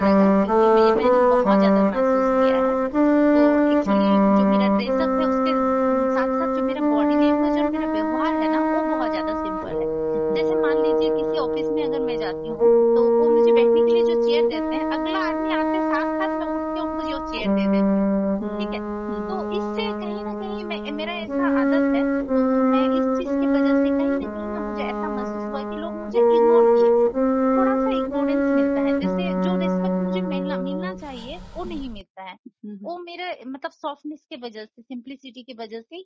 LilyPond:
\new Staff \with { instrumentName = "bassoon" } { \time 4/4 \tempo 4 = 62 g8 a8 b8 g8 c'4 d'4 | g4 c'2 d'4 | dis'2 dis2~ | dis4 ais2 dis'4~ |
dis'2 g4 gis4~ | gis2 cis'4 c'4 | cis'4 gis2 ais4 | c'4 cis'4 fis2 | }